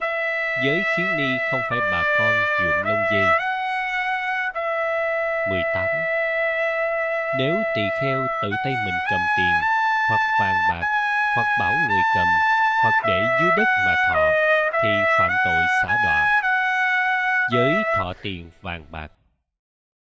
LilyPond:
\new Staff \with { instrumentName = "trumpet" } { \time 4/4 \tempo 4 = 106 e''2. d''4~ | d''4 e''4 fis''2 | e''1~ | e''2. fis''4 |
gis''4 a''2 gis''4~ | gis''4 a''2 e''4 | fis''4 dis''4 e''4 fis''4 | gis''4 fis''2 e''4 | }